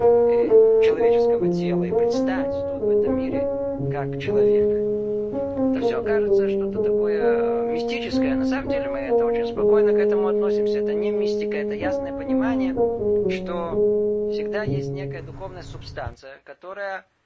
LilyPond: \new Staff \with { instrumentName = "tuba" } { \time 4/4 \tempo 4 = 127 ais4 a4 ais4 f4 | ais8 c'8 cis'4 gis8 c'8 cis'4 | cis4 gis2~ gis16 cis'8 c'16~ | c'16 ais8 gis8 g4 gis4 ais8.~ |
ais4~ ais16 c'4 cis'4 ais8.~ | ais16 gis2.~ gis8.~ | gis4 cis'4 c'4 ais8 gis8 | fis4 gis2 cis4 | }